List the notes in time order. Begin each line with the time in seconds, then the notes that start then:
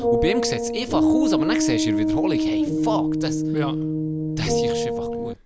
0.00 A#3
0.90 D#4
2.66 D#3
4.46 A#3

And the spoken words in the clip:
Und bei ihm sieht es einfach aus, aber dann siehst du in der Wiederholung, hey, fuck, das, Ja. das ist einfach gut.